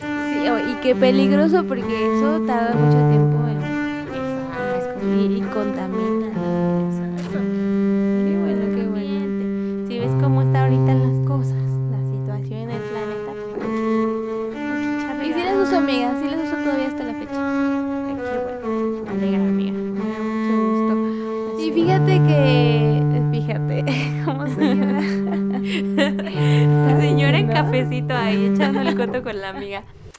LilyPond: \new Staff \with { instrumentName = "double bass" } { \time 4/4 \tempo 4 = 66 d'4 g4 a4 d4 | d'8 c'8 b8 g8 c'8 a8 f4 | g2. c4~ | c2 gis4 a4 |
d'4 cis'4 d'4 cis'4 | b8 a8 g4 a2 | d2. g4~ | g4 d2 g4 | }